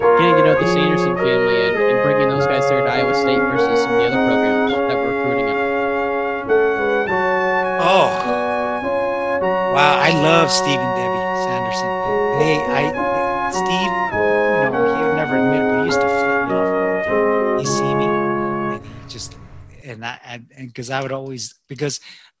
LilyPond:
<<
  \new Staff \with { instrumentName = "trumpet" } { \time 4/4 \tempo 4 = 102 cis''2 dis''2 | f''2 fis''2 | f''2. fis''4 | a''4 gis''2. |
ais''1~ | ais''2 gis''4 ais''4 | gis''4 fis''2 f''4 | dis''2 cis''2 | }
  \new Staff \with { instrumentName = "horn" } { \time 4/4 ais'8 c''8 cis''2 c''4 | cis''4 gis'4 ais'4 gis'4~ | gis'2. a'8 b'8 | cis''2 d''4 cis''4~ |
cis''1~ | cis''1 | c''4 ais'4 gis'2 | ais'4 gis'8 fis'8 f'2 | }
  \new Staff \with { instrumentName = "trombone" } { \time 4/4 f'4 gis'4 ais'4 gis'4~ | gis'4 cis'2 dis'4 | cis'1 | fis'2. f'4 |
fis'1~ | fis'2 f'4 fis'8 f'8 | dis'4 cis'4 dis'4 cis'4~ | cis'4 c'4 gis2 | }
  \new Staff \with { instrumentName = "tuba" } { \time 4/4 ais4 f4 fis4 gis4 | cis4 cis'8 c'8 ais4 c'4 | cis'2. a8 gis8 | fis2 b4 cis'4 |
fis1~ | fis8 gis8 ais8 b8 cis'4 fis4 | gis4 ais4 c'4 cis'4 | fis4 gis4 cis2 | }
>>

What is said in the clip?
getting to know the Sanderson family and, and bringing those guys there to Iowa State versus some of the other programs that were recruiting him? Oh, wow! I love Steve and Debbie Sanderson. They, I, they, Steve, you know, he'll never admit it, but he used to flip me off all the time. He see me, and he just, and I, and because I would always because